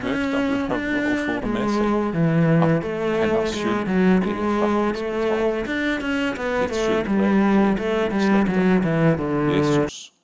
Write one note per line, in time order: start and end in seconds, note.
0.01 0.70 C#4
0.70 1.41 D4
1.43 2.13 G#3
2.13 2.82 E3
2.82 3.52 A3
3.53 3.86 G#3
3.86 4.21 F#3
4.24 4.94 G#3
4.94 5.65 A3
5.66 6.00 D4
6.00 6.36 C#4
6.36 6.69 B3
6.69 7.05 A3
7.06 7.77 G3
7.78 8.10 A3
8.10 8.46 G3
8.47 8.82 F#3
8.83 9.18 E3
9.18 9.88 D3